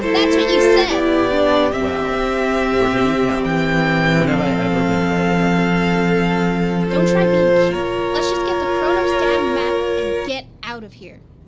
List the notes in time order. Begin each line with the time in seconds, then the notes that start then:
0.00 A3 E4 A4 C5
0.47 F4
0.87 B3 E4 G4 D5
1.30 D4
1.72 C4 E5
3.44 E3 G5
4.27 F3 A4 F5
6.86 F4 C5
7.71 A#3 A#4 C#5